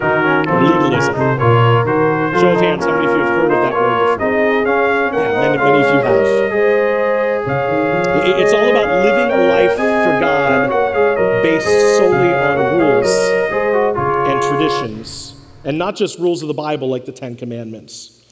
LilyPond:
<<
  \new Staff \with { instrumentName = "trumpet" } { \time 4/4 \tempo 4 = 129 ais'4 a'4 ais'8 c''8 cis''4 | c''2 ais'4. c''8 | cis''4 dis''4 f''4 fis''4 | f''4 dis''2. |
f''2 dis''4 f''4 | g''4 gis''4 f''4 fis''8 f''8 | dis''2 f''4 fis''8 f''8 | dis''2 cis''2 | }
  \new Staff \with { instrumentName = "horn" } { \time 4/4 fis'4 f'4. a'8 ais'4~ | ais'4 a'4 f'2 | ais'4 gis'2 ais'8 c''8 | cis''2 c''2 |
cis''2~ cis''8 c''8 cis''4~ | cis''4 dis''4 cis''2~ | cis''4 c''4 cis''2~ | cis''4 c''4 gis'2 | }
  \new Staff \with { instrumentName = "trombone" } { \time 4/4 dis'8 cis'8 c'4 cis'8 dis'8 f'4 | fis'4 f'8 dis'8 cis'4. dis'8 | f'4 dis'4 cis'4. dis'8 | f'8 cis'8 ais'4 gis'2~ |
gis'1 | ais'4 gis'2 fis'8 gis'8 | ais'4 gis'2 fis'8 gis'8 | ais'4 gis'8 fis'8 f'2 | }
  \new Staff \with { instrumentName = "tuba" } { \time 4/4 dis4 f8 dis8 cis8 c8 ais,4 | dis4 f4 ais2~ | ais4 c'4 cis'4 ais4 | gis4 g4 gis2 |
cis8 dis8 f8 fis8 gis4 cis'4 | c'8 ais8 c'4 cis'8 c'8 ais8 gis8 | fis4 gis4 cis4 ais8 gis8 | fis4 gis4 cis2 | }
>>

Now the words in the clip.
or legalism. Show of hands, how many of you have heard of that word before? Yeah, many, many of you have. It's all about living a life for God based solely on rules and traditions, and not just rules of the Bible like the Ten Commandments.